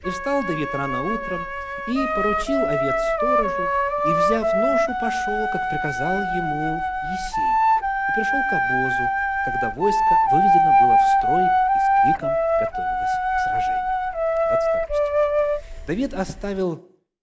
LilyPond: \new Staff \with { instrumentName = "flute" } { \time 4/4 \tempo 4 = 123 cis''1 | dis''4 e''4. d''8 cis''4 | d''4 e''4 fis''2~ | fis''2. a''4 |
g''1 | a''4 g''2 fis''4 | g''4 e''4 fis''2~ | fis''4 e''4. d''4. | }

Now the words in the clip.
«И встал Давид рано утром и поручил овец сторожу, и, взяв ношу, пошел, как приказал ему Есей, и пришел к обозу, когда войско выведено было в строй и с криком готовилось к сражению». 22 стих. Давид оставил